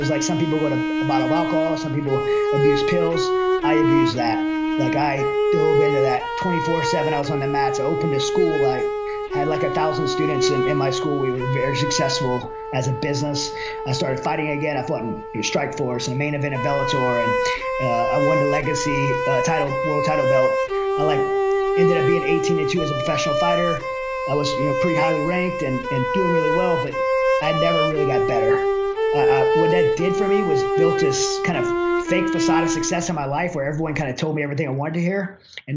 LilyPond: \new Staff \with { instrumentName = "violin" } { \time 4/4 \tempo 4 = 58 dis'2 gis'4 fis'8 e'8 | dis'4 gis'4 ais'4 gis'4~ | gis'4 fis'2 b'4 | a'1 |
b'4 c''4 b'4 c''4 | g'2 d''4 c''4~ | c''4 b'4 c''8 d''8 g'4 | a'4 g'4. f'8 e'4 | }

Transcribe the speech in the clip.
was like some people go to a bottle of alcohol some people abuse pills i abused that like i dove into that 24-7 i was on the mats i opened a school i had like a thousand students in, in my school. We were very successful as a business. I started fighting again. I fought in strike force and main event of bellator and uh, i won the legacy uh, title world title belt. I like ended up being 18 and 2 as a professional fighter. I was you know pretty highly ranked and and doing really well but i never really got better. Uh, what that did for me was built this kind of fake facade of success in my life where everyone kind of told me everything I wanted to hear and